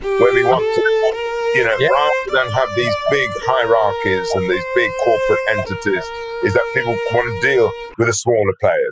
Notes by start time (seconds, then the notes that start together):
0.02 G4
0.57 A4
1.12 A#4
1.70 C5
2.28 D5
3.41 A#4
4.52 C5
5.64 A#4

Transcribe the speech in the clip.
where we want to you know, yeah. rather than have these big hierarchies and these big corporate entities, is that people want to deal with a smaller player.